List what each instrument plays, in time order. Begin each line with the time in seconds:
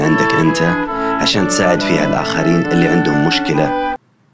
0.00 bassoon A3, clarinet E4, oboe A4, flute C#5
0.42 bassoon E3, oboe G#4, flute B4
0.66 clarinet D4
0.85 bassoon A2, clarinet C#4, oboe E4, flute A4
1.32 bassoon F#3, clarinet D4, oboe A4, flute D5
1.76 bassoon G3, oboe B4, flute E5
2.17 bassoon A3, clarinet C#4, oboe A4
2.61 bassoon D3, clarinet D4, flute F#5
3.09 bassoon D4
3.28 bassoon C#4
3.51 bassoon B3, oboe B4, flute G5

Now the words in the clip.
عندك أنت عشان تساعد فيها الآخرين اللي عندهم مشكلة